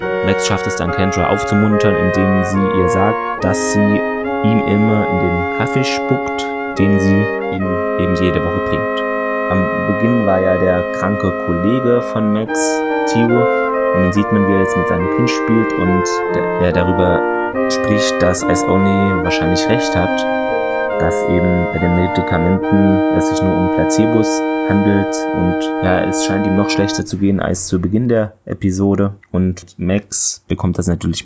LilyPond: <<
  \new Staff \with { instrumentName = "trumpet" } { \time 4/4 \tempo 4 = 71 fis''4 f''4 dis''4 cis''4 | dis''4 f''2. | dis''8. f''16 dis''2.~ | dis''2~ dis''8. g''4 f''16~ |
f''16 dis''8 d''4 c''2 ais'16~ | ais'8. dis''4 f''4 g''4~ g''16~ | g''8. f''2 g''4~ g''16~ | g''1 | }
  \new Staff \with { instrumentName = "horn" } { \time 4/4 cis''2 c''4 ais'4 | gis'1 | ais'4 gis'2.~ | gis'2~ gis'8. ais'4 c''16~ |
c''8. ais'2 a'4 f'16~ | f'8. c''4 ais'2 c''16~ | c''4.~ c''16 ais'2~ ais'16~ | ais'1 | }
  \new Staff \with { instrumentName = "trombone" } { \time 4/4 ais'4 gis'4. fis'8 f'4 | dis'4 cis'2.~ | cis'4 c'2.~ | c'2~ c'8. dis'8 d'8 c'16~ |
c'8. f'4 g'4 f'8 dis'8 d'16~ | d'8. g'4 f'4 dis'4~ dis'16~ | dis'4.~ dis'16 d'4 dis'4~ dis'16~ | dis'1 | }
  \new Staff \with { instrumentName = "tuba" } { \time 4/4 fis4 cis'4 gis4 ais4 | c'4 cis'2. | g4 gis2.~ | gis2~ gis8. dis'4 a16~ |
a8. ais4 dis'4 f'8 f8 ais16~ | ais8. c'4 d'4 dis'8 d'8 c'16~ | c'16 ais8 gis4 ais4 dis'4~ dis'16~ | dis'1 | }
>>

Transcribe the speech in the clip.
Max schafft es dann Kendra aufzumuntern, indem sie ihr sagt, dass sie ihm immer in den Kaffee spuckt, den sie ihm eben jede Woche bringt. Am Beginn war ja der kranke Kollege von Max, Theo, und den sieht man, wie er jetzt mit seinem Kind spielt und er darüber spricht, dass Ice Only wahrscheinlich recht hat, dass eben bei den Medikamenten es sich nur um Placebos handelt und ja, es scheint ihm noch schlechter zu gehen als zu Beginn der Episode und Max bekommt das natürlich